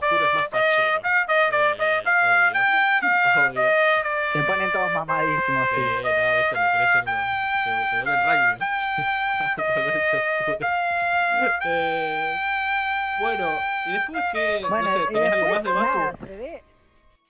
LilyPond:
\new Staff \with { instrumentName = "trumpet" } { \time 4/4 \tempo 4 = 119 d''4 dis''4 f''8 dis''8 d''8 dis''8 | f''4 g''4 f''4 dis''4 | d''2 c''2 | dis''4 f''4 g''2 |
f''4 g''2 dis''4~ | dis''4 f''2 g''4~ | g''1 | f''8 dis''8 cis''4 dis''4 c''4 | }